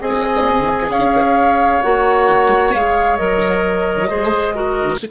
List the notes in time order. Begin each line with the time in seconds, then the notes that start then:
0.00 C4 G#4 D#5 G#5
0.88 C#4 C#5 F5
1.82 A#3 F#4 F#5
2.73 G#3 G#4 F5
3.16 F#3 A#4 D#5
4.08 G#3 G#4 C5
4.54 F#4 A#4